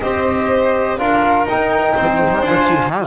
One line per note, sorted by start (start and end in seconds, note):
0.00 0.99 C4
0.00 0.98 G4
0.00 0.97 C5
0.00 0.97 D#5
0.97 1.45 D4
0.97 1.46 F4
0.97 1.94 A#4
0.97 1.46 F5
1.45 1.93 D#4
1.45 2.46 D#4
1.45 2.44 G5
1.95 2.41 C4
1.95 2.90 C5
2.41 2.89 D4
2.41 2.90 F4
2.41 2.90 G#5